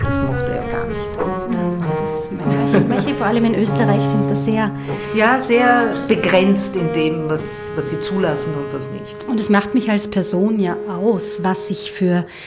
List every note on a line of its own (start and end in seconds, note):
0.02 0.31 C#4
0.31 0.61 B3
0.62 0.88 A#3
0.88 1.19 G#3
1.23 1.53 F#3
1.53 1.83 F3
1.85 2.44 D#3
2.44 3.05 C#3
3.07 3.67 G#3
3.67 4.90 C#3
4.91 5.50 G#3
5.50 6.11 C#4
6.15 6.75 C4
6.75 7.37 A#3
7.39 12.27 G#3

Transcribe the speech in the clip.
Das mochte er gar nicht. Na, das, manche, manche, vor allem in Österreich, sind da sehr... Ja, sehr begrenzt in dem, was, was sie zulassen und was nicht. Und es macht mich als Person ja aus, was ich für